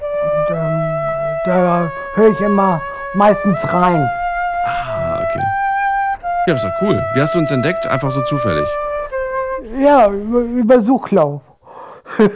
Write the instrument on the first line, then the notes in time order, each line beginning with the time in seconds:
flute
0.00 D5
0.53 E5
1.56 C#5
3.28 D5
3.53 E5
3.79 F5
4.85 E5
5.37 G5
6.22 F5
6.47 E5
8.03 D5
9.11 C5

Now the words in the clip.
Und ähm, da höre ich immer meistens rein. Ah, okay. Ja, ist doch cool. Wie hast du uns entdeckt? Einfach so zufällig. Ja, über, über Suchlauf.